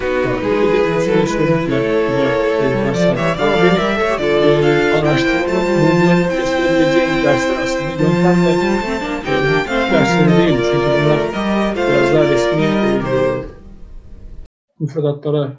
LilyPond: <<
  \new Staff \with { instrumentName = "violin" } { \time 4/4 \tempo 4 = 143 b'1 | cis''2. d''8 e''8 | f''4 e''4 d''4 f''4 | g''4 a''2 g''4~ |
g''2. a''4~ | a''2 g''4 f''4~ | f''8 dis''8 d''2 dis''4 | f''4 d''4 dis''4 c''4 | }
  \new Staff \with { instrumentName = "violin" } { \time 4/4 fis'4 gis'4. a'8 b'4 | a'2.~ a'8 cis''8 | d''4. cis''8 a'2 | c''1~ |
c''1~ | c''2 g'4 c''8 ais'8~ | ais'8 a'8 ais'2. | c''4 ais'2. | }
  \new Staff \with { instrumentName = "viola" } { \time 4/4 dis'2 e'2~ | e'2. f'8 g'8 | a'4 ais'8 a'16 g'16 f'2 | e'4 f'2 e'4~ |
e'2. f'4~ | f'4 c'8 d'8 dis'8 d'8 c'4 | f'2. g'4 | f'2 dis'8 f'8 g'4 | }
  \new Staff \with { instrumentName = "cello" } { \time 4/4 b4 gis4 e8 fis8 gis8 e8 | a4 ais4 a8 g8 f8 e8 | d8 f8 g8 a8 d4 d'4 | c'8 ais8 a8 g8 f4 c'4~ |
c'2. f4~ | f8 g8 a8 ais8 c'8 ais8 a8 g8 | f4 ais4 a4 g4 | a4 ais4 g4 dis4 | }
>>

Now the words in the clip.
vardı. Bir de uluslararası örgütler gibi yap, e, dersler vardı. Ama benim e, araştırmamın bulgularını test edebileceğim dersler aslında yöntem ve e, hukuk dersleri değildi. Çünkü bunlar biraz daha resmi e, müfredatlara